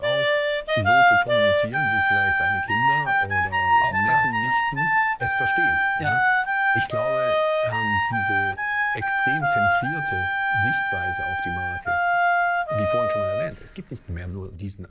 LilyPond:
\new Staff \with { instrumentName = "clarinet" } { \time 4/4 \tempo 4 = 142 d''4. dis''8 f''4 d''4 | g''2~ g''16 ais''4 g''8 gis''16~ | gis''16 ais''4 a''4 ais''4 a''8.~ | a''16 g''2 fis''4 g''8.~ |
g''16 dis''2 ais''4 g''8.~ | g''16 gis''4 g''4 f''4 g''8.~ | g''1 | f''2 dis''2 | }